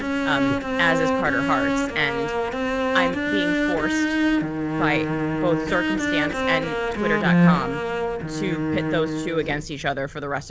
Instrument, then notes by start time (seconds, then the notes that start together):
cello
0.00 C#4
0.61 C4
1.27 C#4
1.89 A#3
2.52 C4
3.13 D4
3.80 D#4
4.41 D#3
5.69 D#4
5.98 D4
6.33 C4
6.63 A#3
6.96 G#3
7.24 F3
7.56 A#3
8.22 D#3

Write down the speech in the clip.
um, Yeah. as is Carter Hart's, and I'm being forced by both circumstance and Twitter.com to pit those two against each other for the rest